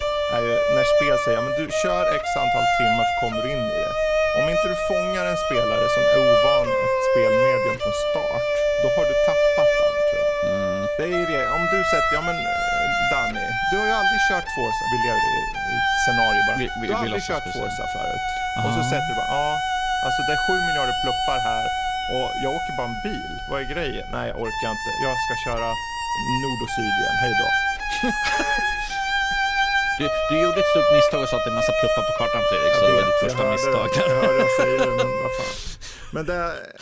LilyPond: \new Staff \with { instrumentName = "violin" } { \time 4/4 \tempo 4 = 54 d''4. dis''8 f''4 dis''4~ | dis''4 d''4 c''4 d''4~ | d''2 e''4 f''4 | g''4 a''4 g''4 fis''4~ |
fis''1~ | fis''2 a''4 ais''4 | g''4 gis''4 g''4 dis''8 d''8 | dis''4 d''4 c''2 | }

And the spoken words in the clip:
är ju när spel säger, men du kör x antal timmar så kommer du in i det. Om inte du fångar en spelare som är ovan ett spelmedium från start, då har du tappat den tror jag. Mm. Det är det. Om du sätter, ja men eh, Danny, du har ju aldrig kört Forza, vi lever i ett scenario bara. Vi, vi, du har aldrig kört speciellt. Forza förut. Aha. Och så sätter du bara, ja, alltså det är sju miljarder pluppar här och jag åker bara en bil. Vad är grejen? Nej, jag orkar inte. Jag ska köra nord och syd igen, hej då. Du, du gjorde ett stort misstag och sa att det är en massa pluppar på kartan, Fredrik, jag så vet, det var ditt första hörde, misstag. Jag hörde jag säga det, men vad fan. Men det,